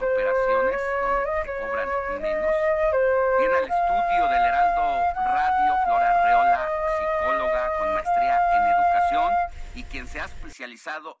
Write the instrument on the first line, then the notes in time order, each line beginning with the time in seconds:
flute
0.00 C5
0.71 C#5
1.25 D#5
1.46 C#5
2.19 D#5
2.92 C5
3.68 F5
5.14 F#5
5.85 F5
6.56 D#5
8.04 F5